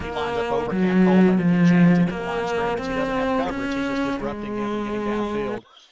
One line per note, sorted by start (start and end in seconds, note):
0.00 0.70 A#3
0.70 1.38 F#3
1.38 2.07 F3
2.10 2.77 A#3
2.77 3.47 C4
3.49 4.19 C#4
4.20 5.58 G#3